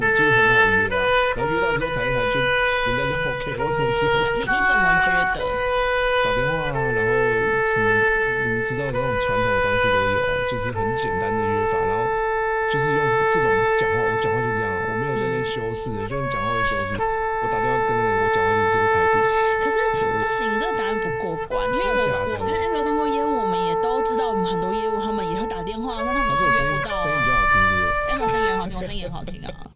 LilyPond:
\new Staff \with { instrumentName = "oboe" } { \time 4/4 \tempo 4 = 67 a'4 b'8 ais'8 b'2 | ais'4 fis'4 b'4. a'8~ | a'2 b'2 | a'1~ |
a'2 cis''4 a'4~ | a'1 | b'4 a'2.~ | a'4 cis''4 d''4. a'8 | }